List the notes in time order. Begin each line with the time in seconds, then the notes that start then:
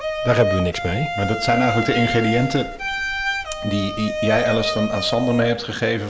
0.00 D#5
0.72 F5
2.78 G5
3.45 D#5